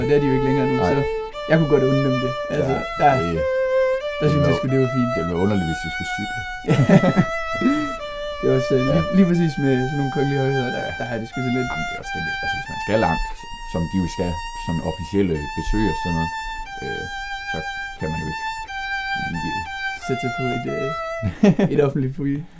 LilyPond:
\new Staff \with { instrumentName = "violin" } { \time 4/4 \tempo 4 = 90 a'2 d''2 | e''4 c''4 d''4 e''4 | fis''2 e''2 | d''2 g''2~ |
g''4 f''4 g''4 a''4 | ais''2. a''4~ | a''4 g''2 a''4 | g''4 a''8 g''8 f''4 e''4 | }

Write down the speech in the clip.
ja. det er de jo ikke længere nu, Nej. så jeg kunne godt undre dem det. Altså, ja der, det, der synes jeg sgu, det var fint. det ville være underligt, hvis de skulle cykle. det er også øh, lige, Ja. lige præcis med sådan nogle kongelige højheder, der, Ja. der er det sgu så lidt. Jamen, det er også det, altså hvis man skal langt, som de jo skal, sådan officielle besøg og sådan noget, øh, så kan man jo ikke lige... Øh, Sætte sig på et, øh, et offentligt fly.